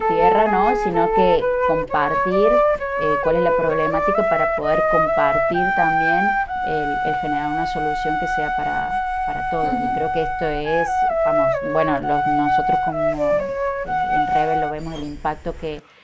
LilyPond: \new Staff \with { instrumentName = "flute" } { \time 4/4 \tempo 4 = 130 a'4 gis'4 a'4 b'4 | cis''4 d''4 cis''4 b'4 | cis''8 d''8 e''4 dis''4 e''4 | g''2 fis''2~ |
fis''1~ | fis''2. gis''8 fis''8 | e''4 cis''4 fis''2 | e''8 d''8 cis''4 fis''2 | }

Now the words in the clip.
tierra, ¿no? Sino que compartir eh, cuál es la problemática para poder compartir también el, el generar una solución que sea para, para todos. Y creo que esto es, vamos, bueno, los, nosotros como eh, en Rebel lo vemos el impacto que